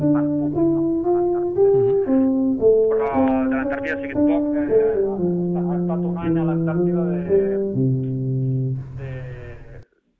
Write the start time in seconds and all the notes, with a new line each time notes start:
0.00 D4
0.55 E4
1.03 F4
1.55 G4
2.06 C4
2.59 A3
3.14 C4
3.61 C#4
4.14 D4
4.69 A3
4.93 G3
5.17 F3
6.23 E3
6.73 F3
7.27 G3
7.74 C3